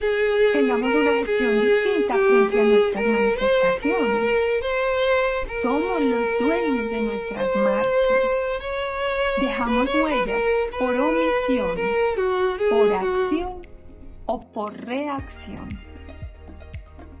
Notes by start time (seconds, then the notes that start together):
0.01 G#4
0.82 A#4
1.26 G#4
2.12 G4
2.51 G#4
2.96 A#4
3.36 C5
3.81 A#4
4.61 C5
5.48 A#4
7.36 C5
8.60 C#5
9.66 B4
9.86 C#5
10.10 B4
10.26 A#4
10.71 B4
11.75 A#4
12.17 F#4
12.58 G#4
13.01 F#4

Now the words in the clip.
tengamos una gestión distinta frente a nuestras manifestaciones. Somos los dueños de nuestras marcas. Dejamos huellas por omisión, por acción o por reacción?